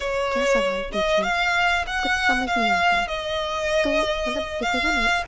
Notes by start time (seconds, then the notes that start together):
0.00 C#5
0.92 D#5
1.23 F5
1.86 F#5
2.47 F5
3.07 D#5
4.62 F5